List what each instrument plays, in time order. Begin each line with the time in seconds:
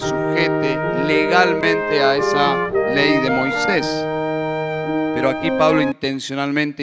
0.00 tuba D#3, trombone D#4, horn G4, trumpet A#4
0.81 tuba F3, horn G#4
1.09 tuba G3, horn A#4
1.59 tuba G#3, horn G#4, trumpet C5
2.15 tuba G3, trombone F4, trumpet D5
2.40 tuba F3
2.70 tuba G3, trombone A#3, horn G4, trumpet D#5
2.96 tuba D#3, trombone D#4
3.21 tuba A#3, horn A#4, trumpet F5
3.53 trombone D4
3.76 tuba D#3, trombone D#4, trumpet G5
4.84 tuba D#4
5.42 tuba C4, horn C5
5.67 trumpet G#5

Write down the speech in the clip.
sujete legalmente a esa ley de Moisés. Pero aquí Pablo intencionalmente